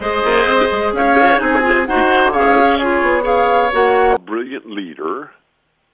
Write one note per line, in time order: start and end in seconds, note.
0.00 0.22 G#3
0.00 1.37 G#4
0.00 0.93 C5
0.00 0.92 D#5
0.25 0.44 A#3
0.44 0.68 C4
0.71 0.92 G#3
0.92 1.39 C#4
0.92 1.41 C#5
0.92 1.38 F5
1.37 1.87 C4
1.37 1.61 D#4
1.37 1.87 G#4
1.37 1.85 G#5
1.62 1.85 F4
1.85 2.34 D#4
1.85 2.32 F#4
1.85 2.32 C5
1.85 2.32 F#5
2.32 3.02 C#4
2.32 2.79 G#4
2.32 2.78 C#5
2.32 2.77 F5
2.77 3.21 F4
2.77 3.23 G#4
2.77 3.23 C#5
3.02 3.72 B3
3.21 3.68 G#4
3.21 4.16 C#5
3.21 3.71 F5
3.72 4.17 A#3
3.72 4.17 F#4
3.72 4.17 F#5